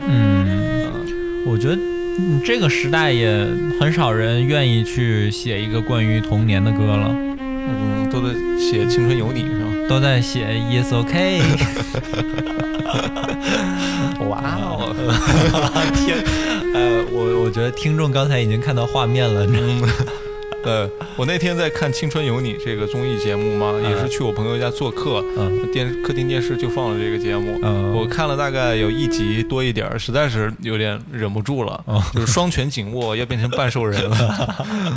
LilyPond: \new Staff \with { instrumentName = "viola" } { \time 4/4 \tempo 4 = 65 cis'8 dis'8 f'2.~ | f'2 dis'4 cis'4 | c'4 f'4 dis'4 cis'4~ | cis'4 dis'4 cis'2 |
dis'4 cis'8 dis'8 f'8 fis'8 gis'4~ | gis'2. ais'4 | gis'2. fis'4 | f'2. e'4 | }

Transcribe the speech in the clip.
嗯，呃，我觉得，嗯，这个时代也很少人愿意去写一个关于童年的歌了，嗯，都在写《青春有你》是吧？都在写 Yes OK。哇哦，天，呃，我我觉得听众刚才已经看到画面了，你知道吗？嗯，呃，我那天在看《青春有你》这个综艺节目嘛，也是去我朋友家做客，嗯。电客厅电视就放了这个节目，嗯。我看了大概有一集多一点儿，实在是有点忍不住了，哦就是双拳紧握，要变成半兽人了。